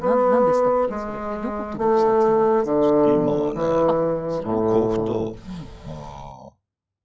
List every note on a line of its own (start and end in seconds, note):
0.00 0.88 B3
0.89 1.77 G#3
1.78 2.64 A3
2.64 3.53 D3
3.54 4.42 E3
4.43 5.31 A2